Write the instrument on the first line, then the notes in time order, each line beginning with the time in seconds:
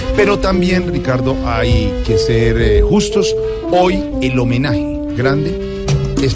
tuba
0.00 C4
0.51 F3
1.03 C4
1.54 B3
2.06 A3
2.58 G#3
3.09 A3
3.62 E4
3.89 D4
4.11 C4
4.66 D4
5.19 G3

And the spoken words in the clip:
Pero también, Ricardo, hay que ser eh, justos. Hoy el homenaje grande es